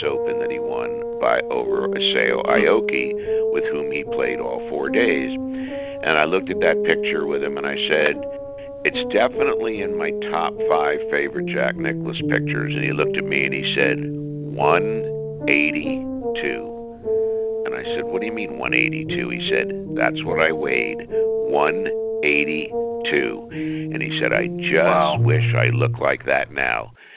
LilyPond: \new Staff \with { instrumentName = "tuba" } { \time 4/4 \tempo 4 = 74 ais2 g4 gis4 | a4 ais4 c'4 cis'4 | gis2 cis'4 b8 a8 | gis4 a4 f8 e8 d4 |
g4 d4 a4 d'8 c'8 | ais4 a4 ais4 dis8 f8 | g8 dis8 ais4 a2 | ais4 dis4 f4 ais,4 | }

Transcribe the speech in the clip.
Open that he won by over Isao hmm. Aoki, with whom he played all four days. And I looked at that picture with him and I said, It's definitely in my top five favorite Jack Nicklaus pictures. And he looked at me and he said, 182. And I said, What do you mean 182? He said, That's what I weighed, 182. And he said, I just wow. wish I looked like that now.